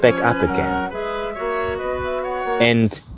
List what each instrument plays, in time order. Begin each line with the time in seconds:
0.00 bassoon F3, clarinet C#4, oboe C#5, flute G#5
0.24 oboe B4
0.46 bassoon F#3, oboe A#4, flute F#5
0.89 bassoon G#3, clarinet G#4, oboe B4, flute E5
1.34 bassoon A#3, clarinet F#4, oboe C#5
1.77 bassoon B3, oboe B4, flute D#5
2.04 flute E5
2.23 oboe C#5, flute F#5
2.44 bassoon A#3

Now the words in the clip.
back up again. And